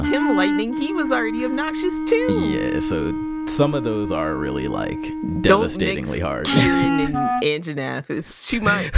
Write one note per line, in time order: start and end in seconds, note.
0.00 0.64 D4
0.64 6.45 D#4
6.45 7.10 C#4
7.11 7.42 B3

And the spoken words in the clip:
make him lightning. He was already obnoxious too. Yeah, so some of those are really like devastatingly hard. Kirin and Anjanath is too much.